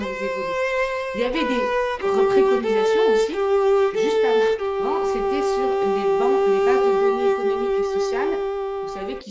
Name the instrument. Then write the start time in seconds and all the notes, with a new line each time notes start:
violin
0.00 C5
1.33 B4
2.01 G4
2.63 A4
3.33 G4
3.94 A4
4.59 G4